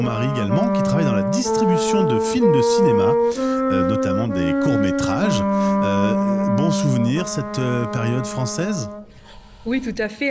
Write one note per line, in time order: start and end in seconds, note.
0.00 0.47 G#3
0.47 1.42 G3
1.42 2.38 A3
2.39 3.34 A#3
3.34 4.26 C4
4.26 5.20 C#4
5.20 7.11 G3
7.14 9.04 G#3